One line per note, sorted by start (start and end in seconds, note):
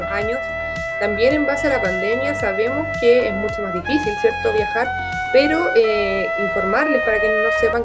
0.00 3.84 E5
3.84 4.81 G#5
4.83 5.80 F#5
5.83 6.77 E5
6.77 7.73 D#5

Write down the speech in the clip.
los años. También en base a la pandemia sabemos que es mucho más difícil, ¿cierto?, viajar, pero eh, informarles para que no sepan